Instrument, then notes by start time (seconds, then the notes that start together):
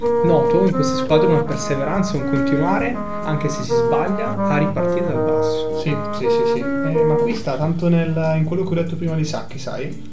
bassoon
0.00 A#3
0.71 C4
1.08 A#3
1.45 G#3
2.16 C#4
2.93 G#3
3.68 A#3
4.03 G#3
4.35 G3
4.75 F3
5.11 D#3
5.85 G#3
6.22 A#3
6.58 C#4
6.92 A#3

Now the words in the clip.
noto in queste squadre una perseveranza, un continuare, anche se si sbaglia, a ripartire dal basso. Sì, sì, sì, sì. Eh, ma qui sta tanto nel- in quello che ho detto prima di Sacchi, sai?